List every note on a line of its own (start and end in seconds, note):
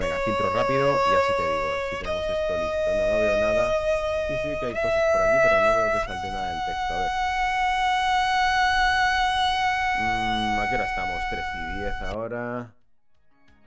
0.01 2.03 C#5
2.04 4.74 D#5
4.74 6.06 E5
6.06 12.13 F#5